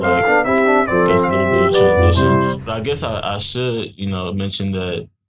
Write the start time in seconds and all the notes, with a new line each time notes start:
0.00 A3 C4 A4 F5
0.27 B3 D4
0.44 C4 E4 G4 E5
0.66 D4
0.86 F3 C4 A4 D5
1.08 E5
1.22 F5
1.29 G3 G4 E5
1.51 F3
1.70 G3 B3 D5
1.94 F2 F4
2.13 C3 G3 E4 C5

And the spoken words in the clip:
like, guess a little bit of transition. But I guess I, I should, you know, mention that